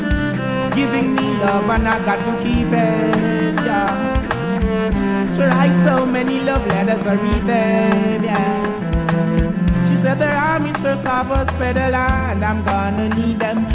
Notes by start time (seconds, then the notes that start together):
0.00 D4
0.37 C4
0.73 A#3
1.03 G#3
1.75 A#3
2.47 D#3
3.21 D#4
3.55 D4
3.87 C4
4.25 A#3
4.60 A3
4.92 G3
5.28 F3
5.98 A#3
7.06 G#3
7.40 G3
8.13 G#3
8.81 E3
9.52 F3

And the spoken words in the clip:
Giving me love, and I got to keep it, yeah. She writes so many love letters, I read them, yeah. She said there are Mr. Savas pedal and I'm gonna need them.